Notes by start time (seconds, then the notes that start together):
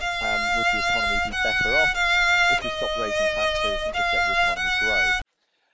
0.00 F5
1.32 F#5
1.94 F5
2.61 D#5
3.93 F5
4.56 F#5